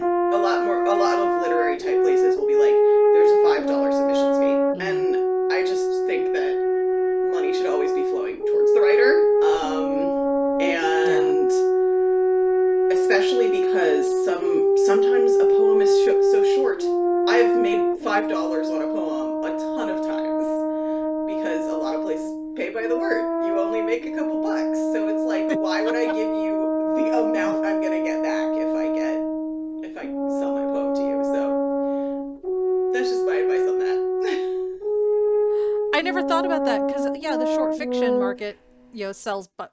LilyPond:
\new Staff \with { instrumentName = "horn" } { \time 4/4 \tempo 4 = 50 f'4. fis'8 gis'4 cis'4 | fis'2. gis'4 | cis'4 fis'2. | g'2 f'4 dis'4~ |
dis'2. e'4 | dis'1~ | dis'4 cis'2 fis'4~ | fis'4 gis'4 cis'4 dis'8 b8 | }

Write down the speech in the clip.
a lot more, a lot of literary type places will be like, there's a five dollar submissions fee, Mhm. and I just think that money should always be flowing towards the writer. Um, and especially because some sometimes a poem is sh- so short. I've made five dollars on a poem a ton of times because a lot of places pay by the word. You only make a couple bucks, so it's like, why would I give you the amount I'm gonna get back if I get if I sell my poem to you? So that's just my advice on that. I never thought about that because yeah, the short fiction market you know sells b-